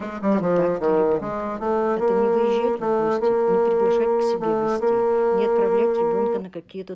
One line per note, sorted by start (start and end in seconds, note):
0.00 0.20 G#3
0.21 0.41 G3
0.41 0.79 F3
0.79 1.19 D#3
1.21 1.59 G#3
1.59 1.99 A3
1.99 2.79 A#3
2.79 3.19 A3
3.20 4.39 A#3
4.39 4.79 A3
4.80 6.40 A#3